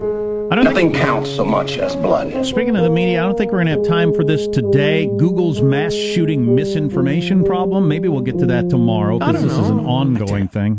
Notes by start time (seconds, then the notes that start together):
0.00 G#3
0.91 C#3
1.80 C#4
2.33 C4
2.53 B3
2.77 A#3
3.70 G#3
4.62 G3
5.54 G#3
6.46 G3
6.93 F3
7.38 G3
8.32 F3
9.23 D#3